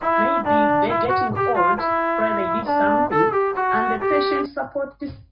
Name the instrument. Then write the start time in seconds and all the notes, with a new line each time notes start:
trombone
0.02 E4
0.44 D4
0.89 E4
1.08 F#4
1.36 G4
1.55 F4
1.78 E4
2.65 D4
3.10 A4
3.32 G4
3.56 F#4
4.01 G4